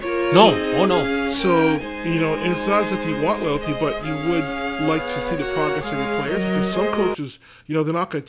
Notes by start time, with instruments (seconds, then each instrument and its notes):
0.00 cello A#3, viola F4, violin A#4 C#5
0.43 cello C4, viola D#4, violin G#4 D#5
0.90 viola C#4, cello C#4, violin F5
1.36 cello A#3, violin A#4 G5
1.77 cello G#3, viola D#4, violin C5 G#5
3.60 viola G#4, violin D#5
4.03 cello C#4, violin C#5 F5
4.94 cello B3
5.38 cello A#3, viola F#4, violin F#5
5.80 cello G#3, viola G#4, violin F5
6.27 cello F#3, viola A#4, violin D#5
6.72 cello G#3, viola G#4, violin C5
6.95 viola F#4, violin A#4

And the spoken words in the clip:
No. So- oh no. So, you know, it's not as if you want loyalty, but you would like to see the progress of your players because some coaches, you know, they're not going to